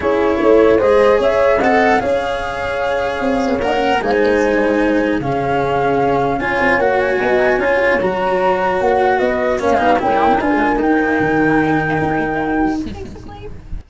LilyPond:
<<
  \new Staff \with { instrumentName = "flute" } { \time 4/4 \tempo 4 = 150 cis''2 dis''4 e''4 | fis''4 f''2.~ | f''4 fis''4 gis''2~ | gis''4 f''2. |
gis''4 fis''8 gis''2~ gis''8 | ais''2 fis''4 dis''4 | f''4 g''4 gis''4 g''4~ | g''1 | }
  \new Staff \with { instrumentName = "horn" } { \time 4/4 gis'4 cis''4 c''4 cis''4 | dis''4 cis''2.~ | cis''2 c''2~ | c''4 gis'2. |
cis''2 dis''4 cis''4~ | cis''2. b'4 | cis''8 b'8 ais'4 b'16 gis'16 ais'4.~ | ais'1 | }
  \new Staff \with { instrumentName = "cello" } { \time 4/4 e'2 gis'2 | a'4 gis'2.~ | gis'4 ais'4 dis'2~ | dis'4 cis'2. |
f'4 fis'2 f'4 | fis'1 | cis'8 dis'8 e'4 f'4 dis'4~ | dis'1 | }
  \new Staff \with { instrumentName = "tuba" } { \time 4/4 cis'4 a4 gis4 cis'4 | c'4 cis'2. | c'4 ais4 gis2~ | gis4 cis2. |
cis'8 c'8 ais4 b4 cis'4 | fis2 ais4 b4 | ais8 b8 cis'4 d'4 dis'4 | dis2 dis'2 | }
>>